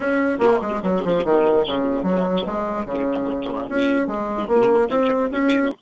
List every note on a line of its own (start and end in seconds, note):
0.00 0.38 C#4
0.38 0.59 A#3
0.61 0.82 G#3
0.82 1.03 F#3
1.03 1.24 F3
1.24 1.65 D#3
1.66 2.02 C#3
2.02 2.43 F#3
2.46 2.85 G#3
2.85 3.67 C#3
3.68 4.07 C#4
4.07 4.47 G#3
4.47 4.88 A#3
4.89 5.30 C4
5.31 5.71 C#4